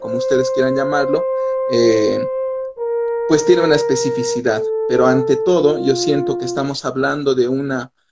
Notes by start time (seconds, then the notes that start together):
0.00 C5
2.77 A#4
4.44 A4
5.57 F4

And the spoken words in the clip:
como ustedes quieran llamarlo, eh, pues tiene una especificidad. Pero ante todo, yo siento que estamos hablando de una